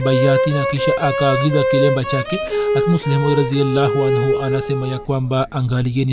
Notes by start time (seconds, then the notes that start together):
0.00 C5
0.50 C#5
0.76 C5
1.00 C#5
1.49 C5
2.02 C#5
2.25 D#5
2.49 G#4
3.01 A#4
3.53 G#4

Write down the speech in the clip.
baiati na kisha akaagiza kilemba chake. Hatmuslehmud raziallahu anhu anasema ya kwamba angalieni